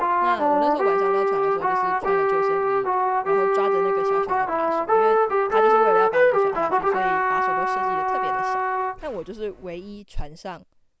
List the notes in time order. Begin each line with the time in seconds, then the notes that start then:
0.00 F4
0.38 D4
0.78 G4
1.62 F#4
2.04 G4
2.85 F#4
3.25 G4
4.29 F#4
4.48 E4
4.88 A4
5.29 G4
5.50 A4
6.12 B4
6.33 G4
6.55 E4
6.71 F#4
6.82 G4
6.93 F#4